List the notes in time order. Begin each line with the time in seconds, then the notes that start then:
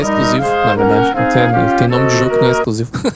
0.00 G3 D#4 A#4 D#5
0.38 G#3 G#4 C5 F5
0.74 A#3 C#4 A#4 F#5
1.13 C4 D#4 G#4 F5
1.49 C#4 F4 G4
1.88 C4 F#4 A4 D#5
2.28 A#3 A#4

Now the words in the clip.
é exclusivo, na verdade. Até ele tem nome de jogo que não é exclusivo.